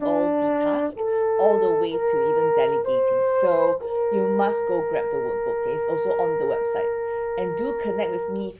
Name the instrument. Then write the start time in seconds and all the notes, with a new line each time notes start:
horn
0.00 D4
0.96 A4
1.91 A#4
2.84 C5
3.81 A#4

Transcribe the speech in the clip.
all the tasks all the way to even delegating. So you must go grab the workbook. Okay? It's also on the website. And do connect with me if